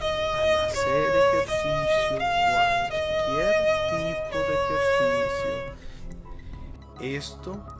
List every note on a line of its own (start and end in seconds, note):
0.00 0.71 D#5
0.74 1.46 C#5
1.47 2.19 D#5
2.19 2.90 F5
2.90 4.31 D#5
4.31 5.74 C#5